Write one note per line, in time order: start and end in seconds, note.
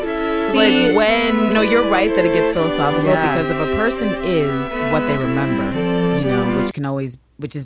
0.00 0.54 C#4
0.00 0.53 E4
0.00 1.01 A4
0.00 0.55 E5
0.54 1.04 D4
0.54 1.06 F#5
1.04 2.05 G#3
1.04 1.56 B3
1.04 2.05 B4
1.04 1.55 E5
1.55 2.57 E4
1.55 2.06 D5
2.05 2.56 A3
2.05 2.55 A4
2.05 2.53 C5
2.53 3.06 B3
2.53 3.18 D4
2.53 4.69 G4
2.53 3.03 D5
3.06 4.44 C4
3.06 3.95 E5
3.18 4.70 C4
3.97 4.19 D5
4.19 5.70 E5
4.47 4.71 B3
4.69 4.95 A3
4.69 5.20 B3
4.69 5.20 B4
4.95 5.20 G#3
5.20 5.46 A3
5.20 6.21 C4
5.20 5.72 E4
5.46 5.71 G3
5.72 6.23 F3
5.72 6.22 A4
5.72 6.71 D5
6.22 6.71 G3
6.22 6.71 B3
6.22 6.47 G4
6.47 6.71 F4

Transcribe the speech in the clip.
So, See, like, when. No, you're right that it gets philosophical Yeah. because if a person is what they remember, you know, which can always, which is